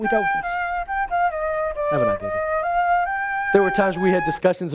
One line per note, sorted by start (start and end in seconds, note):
0.03 0.42 G5
0.42 0.86 F5
0.87 1.08 G5
1.09 1.30 F5
1.30 1.74 D#5
1.75 2.19 D5
2.20 2.63 D#5
2.63 3.05 F5
3.05 3.93 G5
3.93 4.37 G#5